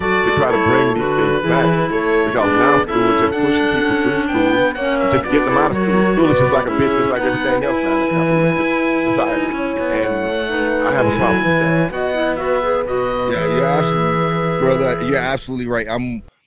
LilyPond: <<
  \new Staff \with { instrumentName = "oboe" } { \time 4/4 \tempo 4 = 126 d''4 cis''4 b'2 | cis''4 d''4 e''4 fis''4~ | fis''4 g''4 fis''8 e''8 d''4 | cis''4 d''4 e''4 fis''4 |
gis''1~ | gis''4 fis''2 gis''4~ | gis''4 fis''4 e''4 dis''4 | e''1 | }
  \new Staff \with { instrumentName = "horn" } { \time 4/4 a'2. gis'4 | a'4 gis'4 a'2~ | a'4 b'4 cis''4 fis'8 gis'8 | ais'4 b'4 gis'4 b'4~ |
b'1 | cis''2 b'4. a'8 | b'8 cis''8 dis''4 b'2~ | b'1 | }
  \new Staff \with { instrumentName = "clarinet" } { \time 4/4 fis'4 e'4 fis'4 e'4~ | e'4 d'4 e'4 d'4~ | d'2 cis'4 d'8 e'8 | fis'2 e'4 dis'4 |
e'1~ | e'2 dis'4 e'4~ | e'4 fis'8 e'8 fis'8 gis'8 fis'4 | gis'1 | }
  \new Staff \with { instrumentName = "cello" } { \time 4/4 fis8 gis8 a4 d4 e4 | a4 b4 cis'4 d'4 | cis'4 b4 ais4 b4 | fis4 b4 cis'4 b4 |
e'4 e4 e'4. dis'8 | cis'8 b8 a2 gis8 fis8 | e4 b2 b,4 | e1 | }
>>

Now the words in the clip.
to try to bring these things back because now school is just pushing people through school and just getting them out of school. School is just like a business, like everything else now in a capitalistic society, and I have a Yeah. problem with that. Yeah, yeah, absolutely, brother. You're absolutely right. I'm